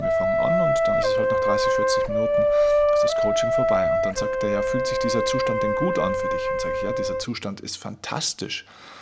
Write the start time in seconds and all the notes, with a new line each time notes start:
0.00 E5
1.03 C5
2.08 D5
3.08 E5
4.15 C5